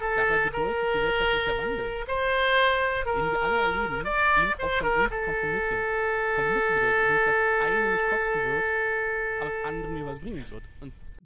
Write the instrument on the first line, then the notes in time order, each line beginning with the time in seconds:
oboe
0.00 A4
0.52 A#4
2.07 C5
3.05 A#4
4.04 D5
4.58 C5
4.82 A#4
5.10 A4